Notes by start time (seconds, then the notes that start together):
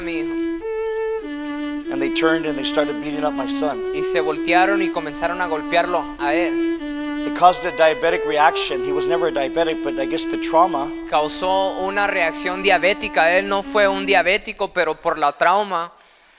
0.00 E4
0.61 A4
1.22 D4
1.84 E4
2.45 D4
3.11 C#4
3.71 F#4
4.35 E4
4.94 D4
6.19 E4
6.79 D4
7.43 B4
8.05 A4
8.37 G4
8.67 F#4
9.27 E4
11.13 D4
13.62 C#4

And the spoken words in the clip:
mi hijo. And they turned and they started beating up my son. Y se voltearon y comenzaron a golpearlo a él. It caused a diabetic reaction. He was never a diabetic, but I guess the trauma Causó una reacción diabética. Él no fue un diabético, pero por la trauma,